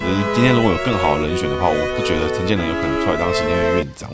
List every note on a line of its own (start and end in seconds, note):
0.00 0.62 G#3
0.00 0.65 G#4
0.00 0.63 B4
0.00 1.26 E5
0.63 1.28 A#3
0.63 1.59 F#4
0.63 1.27 C#5
1.26 2.56 B3
1.26 2.54 F#4
1.26 2.54 D#5
1.59 1.91 B4
1.91 2.55 A4
2.54 3.19 C#4
2.54 3.18 E4
2.54 3.19 G#4
2.54 3.82 E5
3.19 3.82 A3
3.19 3.82 A4
3.19 3.82 C5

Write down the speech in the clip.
就是今天如果有更好的人选的话，我不觉得陈建仁有可能出来当行政院院长。